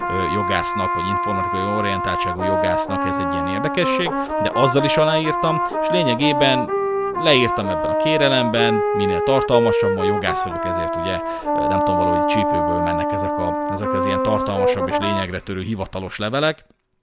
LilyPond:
\new Staff \with { instrumentName = "trombone" } { \time 4/4 \tempo 4 = 126 f'1~ | f'4 dis'4 cis'2 | c'8 cis'8 dis'8 f'8 dis'4 f'4 | dis'4 d'4 g'4 f'4 |
dis'2 gis'2 | ais'4 gis'8 fis'8 e'2 | d'1~ | d'4 c'4. b8 c'16 d'16 e'8 | }